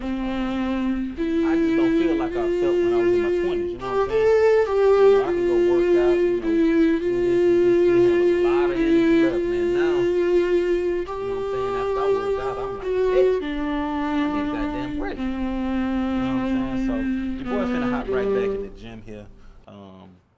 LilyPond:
\new Staff \with { instrumentName = "viola" } { \time 4/4 \tempo 4 = 103 c'2 e'2 | f'2~ f'8 g'8 a'4 | g'4 f'2 e'4 | f'2. e'4 |
f'2. g'4~ | g'2 fis'4 d'4~ | d'2 c'2~ | c'2 b4 g4 | }